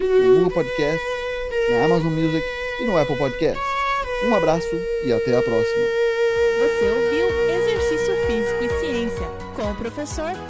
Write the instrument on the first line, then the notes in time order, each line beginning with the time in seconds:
viola
0.00 F#4
0.50 B4
1.51 A#4
2.01 B4
3.55 C#5
4.03 B4
4.53 A#4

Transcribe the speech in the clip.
no Google Podcasts, na Amazon Music e no Apple Podcasts. Um abraço e até a próxima. Você ouviu Exercício Físico e Ciência com o professor